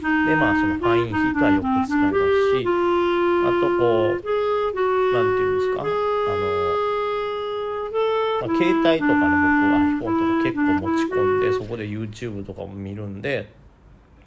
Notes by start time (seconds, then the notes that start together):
0.00 D#4
0.79 F4
1.10 D#4
1.33 D4
1.60 C4
1.87 D4
2.11 G4
2.62 F4
4.22 G#4
4.73 F#4
5.81 G#4
7.91 A4
8.45 E4
8.97 D4
10.03 E4
10.53 D4
10.82 E4
11.08 F#4